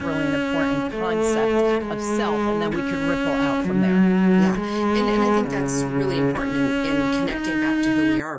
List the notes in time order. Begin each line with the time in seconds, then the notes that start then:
0.00 C#4
0.91 A3
1.81 G#3
2.74 C#4
3.64 F#3
4.55 G#3
5.44 C#3
6.37 C#4
7.31 D#4